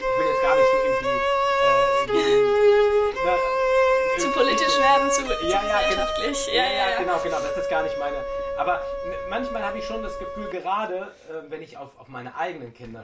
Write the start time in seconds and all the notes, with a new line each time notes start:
0.00 C5
1.02 C#5
2.07 G#4
3.15 C5
4.19 C#5
5.26 D#5
6.32 C#5